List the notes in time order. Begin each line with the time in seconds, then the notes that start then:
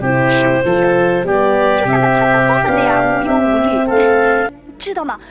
0.00 C3 E4 G4 C5
0.64 F3 F4 A4
1.23 G3 B3 G4 D5
1.84 C3 C4 E5
2.62 B3 D4 F5
3.25 C4 E5
3.86 A3 A4 F5